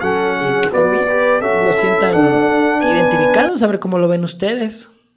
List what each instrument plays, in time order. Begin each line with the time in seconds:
0.00 tuba F#3, trombone C#4, horn A4, trumpet F#5
0.37 horn G#4
0.70 trombone B3, tuba B3, horn F#4, trumpet D5
1.08 trombone G4, horn B4
1.40 tuba C#4, trombone F#4, horn A4, trumpet E5
1.77 trombone E4
2.11 trombone D4, tuba D4, trumpet F#5
2.80 tuba B3, horn B4, trumpet G#5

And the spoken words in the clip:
y que también lo sientan identificados, a ver cómo lo ven ustedes.